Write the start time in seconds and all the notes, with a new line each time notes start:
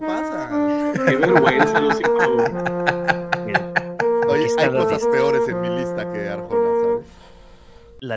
0.00 D#4
0.49 D4
0.95 C4
1.26 A#3
1.50 A3
2.01 A#3
2.50 F3
3.98 A#3
4.74 A3
5.00 A#3
5.49 F3
6.50 A#3